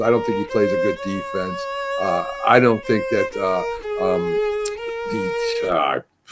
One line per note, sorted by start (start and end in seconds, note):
0.00 0.48 A#4
0.49 0.97 C5
0.97 2.83 C#5
2.83 3.31 C5
3.32 3.80 A#4
3.83 4.76 G#4
4.76 5.71 A#4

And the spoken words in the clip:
I don't think he plays a good defense. Uh, I don't think that uh, um, the uh,